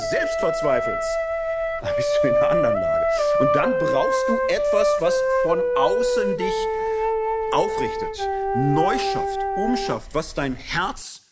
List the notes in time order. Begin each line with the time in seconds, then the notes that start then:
0.00 E5
1.83 D5
2.74 E5
3.18 D5
3.62 C5
4.55 D5
5.03 C5
5.47 B4
6.38 A4
8.17 G4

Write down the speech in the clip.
selbst verzweifelst, da bist du in einer anderen Lage. Und dann brauchst du etwas, was von außen dich aufrichtet, neu schafft, umschafft, was dein Herz